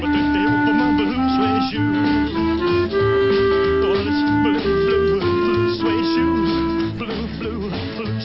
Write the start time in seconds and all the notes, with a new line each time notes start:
0.00 D4
1.13 C4
1.73 D4
2.30 E4
2.58 F4
2.90 G4
4.03 D4
4.62 G4
5.19 F4
5.77 E4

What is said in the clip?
but take the help of my blue suede shoe. Well, it's blue, blue, blue suede shoes. Blue, blue, blue